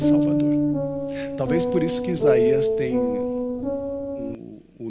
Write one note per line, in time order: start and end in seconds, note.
0.00 0.72 D4
0.72 1.45 C#4
1.46 2.18 B3
2.19 2.91 A3
2.91 3.62 B3
3.62 4.34 C#4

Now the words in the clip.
Salvador. Talvez por isso que Isaías tem o